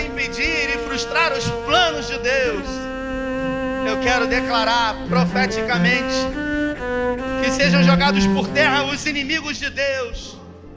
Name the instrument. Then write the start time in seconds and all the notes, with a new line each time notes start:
cello
0.00 A#3
2.44 D4
2.55 C#4
2.64 C4
5.07 F3
5.31 G3
5.48 A3
5.73 F3
5.90 C4
6.33 D4
6.78 B3
7.19 C4
7.61 F3
8.04 G3
8.46 C3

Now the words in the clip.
impedir e frustrar os planos de Deus. Eu quero declarar profeticamente que sejam jogados por terra os inimigos de Deus.